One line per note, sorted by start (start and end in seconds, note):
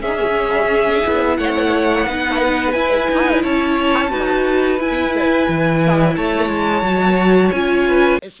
0.00 1.02 C#4
0.00 1.03 C#4
0.00 1.37 G#4
0.00 1.37 E5
1.05 1.38 B3
1.05 2.07 E4
1.37 2.06 A3
1.37 2.07 C#5
1.37 2.72 F#5
2.07 2.74 B3
2.07 2.73 D#4
2.07 3.42 B4
2.72 4.09 E4
2.72 3.08 E4
2.72 3.40 G#5
3.10 3.44 D#4
3.42 4.12 C#4
3.42 4.10 C#5
3.42 4.79 A5
4.09 4.79 D#4
4.09 4.77 F#4
4.09 6.14 B4
4.79 5.47 E4
4.79 6.83 E4
4.79 6.16 G#5
5.48 6.16 E3
6.16 6.49 A3
6.16 7.87 C#5
6.16 7.51 A5
6.49 6.82 G#3
6.82 7.50 F#3
6.82 7.53 F#4
7.51 8.19 C#4
7.51 8.19 F4
7.51 8.19 G#5
7.87 8.19 B4